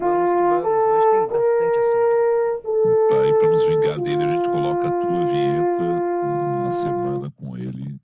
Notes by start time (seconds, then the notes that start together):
0.00 F4
0.63 A4
1.30 A#4
2.64 A4
3.96 F4